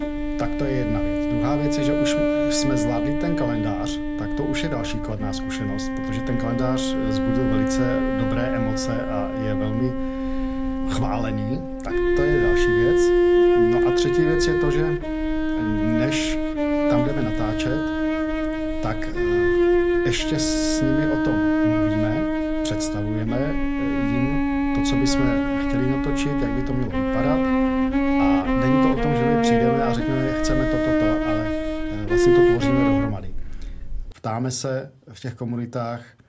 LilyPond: \new Staff \with { instrumentName = "viola" } { \time 4/4 \tempo 4 = 58 d'1~ | d'4 c'2.~ | c'2.~ c'8 f'8~ | f'2~ f'8 dis'4. |
d'8 dis'2 f'4 dis'8~ | dis'2~ dis'8 cis'4.~ | cis'2 c'4 cis'8 c'8 | ais4 dis'2 f'8 cis'8 | }